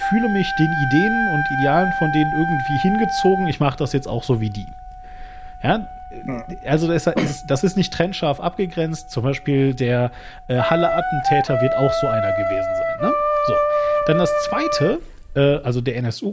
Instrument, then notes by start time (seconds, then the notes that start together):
flute
0.00 G5
3.53 F#5
10.55 E5
11.00 F#5
11.23 G5
11.46 E5
12.98 D5